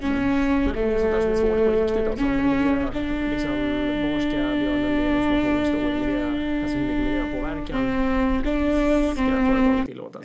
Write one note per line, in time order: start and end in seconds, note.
0.00 0.71 C#4
0.75 2.17 A3
2.17 2.89 C#4
2.93 7.71 D4
7.71 8.42 C4
8.44 9.15 D4
9.15 9.86 C4